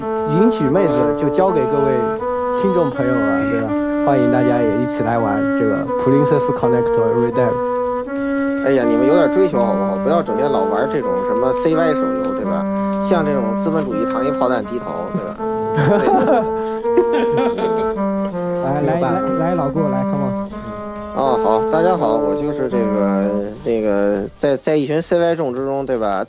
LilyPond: \new Staff \with { instrumentName = "bassoon" } { \time 4/4 \tempo 4 = 82 a4 d4 a4 b4 | cis'4 d'2 cis'4 | b4 ais4 b4 cis'4 | d'4 g4 a4 b4 |
c'4 g2 c'4 | gis4 a2 ais4 | a8 g8 f4 c'4 g4 | gis4 a4 d4 g4 | }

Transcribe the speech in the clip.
迎娶妹子就交给各位听众朋友啊，对吧？欢迎大家也一起来玩这个 Princess Connector Every Day。哎呀，你们有点追求好不好？不要整天老玩这种什么 CY 手游，对吧？向这种资本主义糖衣炮弹低头，对吧？对哎，来没有办法来来，老顾来，come on，嗯 哦，好，大家好，我就是这个那个在在一群 CY 众之中，对吧？